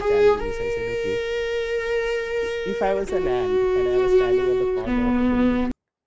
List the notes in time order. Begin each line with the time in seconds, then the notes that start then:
0.00 G#4
0.39 A#4
3.08 F#4
4.85 B3